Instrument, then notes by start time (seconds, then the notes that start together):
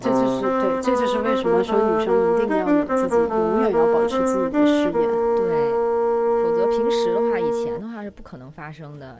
bassoon
0.03 C3
0.41 C4
0.83 B3
1.24 C4
1.43 A#3
1.67 A3
2.06 A#3
2.48 D#4
2.65 D4
2.88 C4
3.09 A#3
3.28 A3
3.72 A#3
4.09 C4
4.51 D4
4.92 A#3